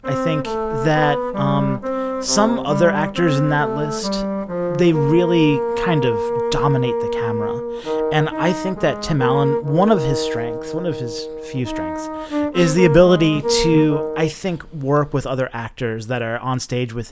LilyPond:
\new Staff \with { instrumentName = "bassoon" } { \time 4/4 \tempo 4 = 134 c'4 a4 b4 g4 | c'4 c4 g4 c'4 | a4 g4 f4 ais4~ | ais1~ |
ais4. dis4 dis'4 gis8~ | gis8 ais4 dis2~ dis8~ | dis2 dis'4. d'8 | c'8 ais8 gis4 ais4 dis4 | }